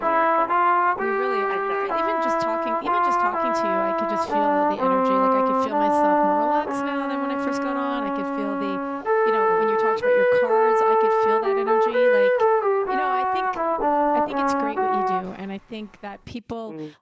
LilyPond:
\new Staff \with { instrumentName = "trombone" } { \time 4/4 \tempo 4 = 126 e'4 f'4 g'2 | e'2 f'4 e'4~ | e'4 d'4 c'2 | d'2 cis'2~ |
cis'2. a'4~ | a'4 b'4 a'2 | g'8 a'8 b'4 a'8 g'8 fis'4~ | fis'8 e'8 d'4 cis'4 fis'4 | }